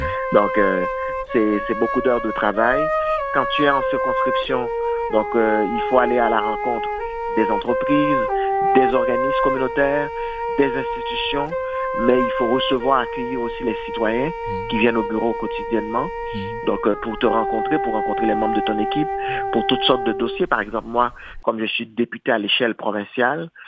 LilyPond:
\new Staff \with { instrumentName = "flute" } { \time 4/4 \tempo 4 = 94 c''2 cis''2 | dis''4 cis''4 c''4 ais'4 | gis'2. ais'4 | c''4 g'4 c''4 ais'4~ |
ais'2 c''2 | ais'1~ | ais'2~ ais'8 gis'8 g'4~ | g'1 | }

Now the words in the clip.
Donc, euh, c'est beaucoup d'heures de travail. Quand tu es en circonscription, donc euh, il faut aller à la rencontre des entreprises, des organismes communautaires, des institutions, mais il faut recevoir, accueillir aussi les citoyens mmh. qui viennent au bureau quotidiennement. Mmh. Donc, euh, pour te rencontrer, pour rencontrer les membres de ton équipe, pour toutes sortes de dossiers. Par exemple, moi, comme je suis député à l'échelle provinciale,